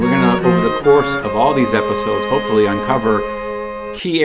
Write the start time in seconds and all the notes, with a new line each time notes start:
0.00 F#3 F#4 A#4 C#5
0.40 F3 C5 D#5
0.64 D#3
0.80 C#3 G#4 C#5 F5
1.22 G#3 C5 D#5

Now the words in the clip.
we're going to, over the course of all these episodes, hopefully uncover key